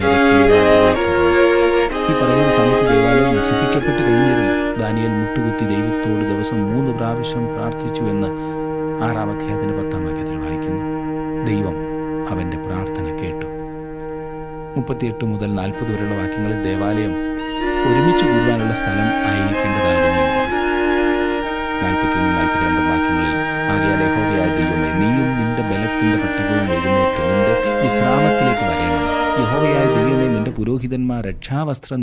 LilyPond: <<
  \new Staff \with { instrumentName = "violin" } { \time 4/4 \tempo 4 = 63 f''8 dis''8 cis''4 dis''4 f''8 fis''8 | gis''4 g''2.~ | g''1~ | g''1~ |
g''2~ g''16 ais''4~ ais''16 g''8~ | g''8 gis''2 g''4.~ | g''1~ | g''4 f''4. dis''4. | }
  \new Staff \with { instrumentName = "violin" } { \time 4/4 gis'4 ais'4 gis'2 | ais'1~ | ais'1~ | ais'1~ |
ais'1~ | ais'8 c''4 ais'2~ ais'8~ | ais'1 | c''2 ais'2 | }
  \new Staff \with { instrumentName = "viola" } { \time 4/4 cis'8 dis'8 f'4 dis'4 cis'8 dis'8 | f'4 dis'2.~ | dis'1~ | dis'1~ |
dis'2~ dis'8 f'4 dis'8~ | dis'4. f'4 dis'4.~ | dis'1~ | dis'2 d'4 g'4 | }
  \new Staff \with { instrumentName = "cello" } { \time 4/4 cis'8 c'8 ais4 c'4 cis'4 | d'4 dis'2 dis4~ | dis1~ | dis1~ |
dis8 dis'2 d'4 cis'8~ | cis'8 c'4 d'4 dis'4.~ | dis'8 dis2~ dis8 dis'8 d'8 | c'8 ais8 gis4 ais4 dis4 | }
>>